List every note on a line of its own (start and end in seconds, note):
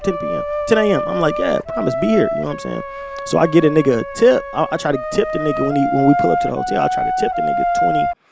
0.00 1.62 D5
1.64 2.45 E5
2.48 4.90 C#5
4.90 5.69 D#5
5.69 6.50 F5
6.53 7.32 F#5
7.32 8.13 F5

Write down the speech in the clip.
10 p.m., 10 a.m. I'm like, yeah, promise, be here. You know what I'm saying? So I get a nigga a tip. I, I, try to tip the nigga when he when we pull up to the hotel. I try to tip the nigga twenty